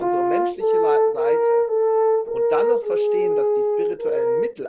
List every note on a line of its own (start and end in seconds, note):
0.00 0.57 F4
0.59 1.15 A4
1.15 1.68 A#4
1.68 2.25 A4
2.27 2.82 A#4
2.82 3.95 G#4
3.99 4.53 A#4